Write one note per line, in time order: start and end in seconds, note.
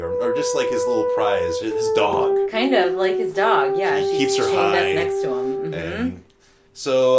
0.00 1.67 B4
1.67 2.08 A4
2.08 2.50 G4
2.52 3.34 F#4
3.34 5.84 G4